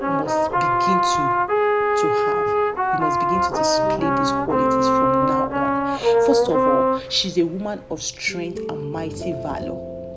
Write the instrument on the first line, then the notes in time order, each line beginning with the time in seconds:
trombone
0.00 C#4
0.25 D#4
0.52 F4
1.48 G#4
2.76 F#4
3.00 F4
3.54 D#4
3.99 C#4
4.50 C4
5.50 C#4
6.00 A#3
6.51 C4